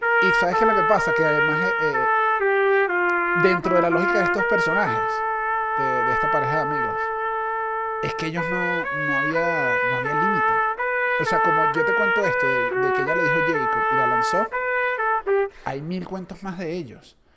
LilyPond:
\new Staff \with { instrumentName = "trumpet" } { \time 4/4 \tempo 4 = 124 ais'4 a'4 ais'2 | a'4 g'4 f'4. e'8 | f'4 ais'4 a'2~ | a'1~ |
a'4~ a'16 b'4 cis''4 b'8.~ | b'8. a'4. b'4 a'8.~ | a'16 ais'4 b'4 fis'8. b'4 | a'2 b'4 a'8 g'8 | }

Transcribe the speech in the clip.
y, y sabes qué es lo que pasa, que además eh, eh, dentro de la lógica de estos personajes, de, de esta pareja de amigos, es que ellos no, no había, no había límite. O sea, como yo te cuento esto de, de que ella le dijo Jacob y la lanzó, hay mil cuentos más de ellos.